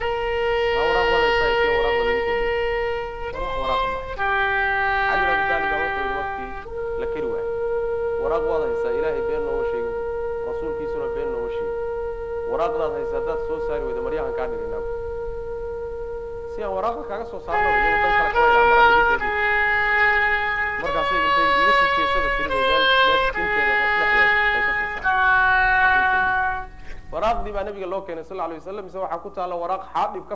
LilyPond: \new Staff \with { instrumentName = "oboe" } { \time 4/4 \tempo 4 = 72 ais'1 | c''4 g'2. | ais'1~ | ais'1~ |
ais'1~ | ais'4 gis'4 ais'4 gis'4~ | gis'4 cis''2 c''4 | gis'2 fis'2 | }